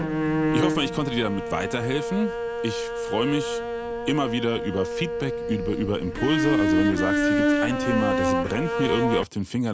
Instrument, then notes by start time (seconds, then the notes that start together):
cello
0.00 D#3
0.77 A#3
6.17 D#4
6.94 D4
7.69 C4
8.46 A#3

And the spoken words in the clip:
Ich hoffe, ich konnte dir damit weiterhelfen. Ich freue mich immer wieder über Feedback, über, über Impulse. Also wenn du sagst, hier gibt's ein Thema, das brennt mir irgendwie auf den Finger,